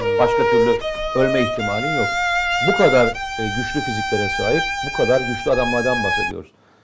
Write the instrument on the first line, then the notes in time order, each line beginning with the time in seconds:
violin
0.00 A#4
0.80 D#5
1.58 F5
3.13 G5
5.52 G#5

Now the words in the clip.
Başka türlü ölme ihtimalin yok. Bu kadar e, güçlü fiziklere sahip, bu kadar güçlü adamlardan bahsediyoruz.